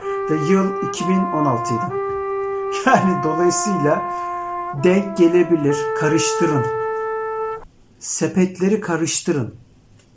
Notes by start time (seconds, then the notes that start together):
0.00 G4
0.96 F4
1.89 G4
2.86 F4
4.77 E4
5.68 A4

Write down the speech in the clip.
Ve yıl 2016 idi. Yani dolayısıyla denk gelebilir. Karıştırın. Sepetleri karıştırın.